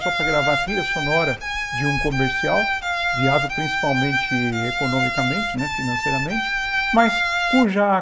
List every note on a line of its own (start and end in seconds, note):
0.00 0.67 F5
0.67 1.36 G5
1.40 2.10 G#5
2.11 2.81 G5
2.81 3.49 F5
3.49 4.52 G5
4.52 5.56 F5
5.58 6.28 A5
6.29 6.97 G5
6.97 7.65 F5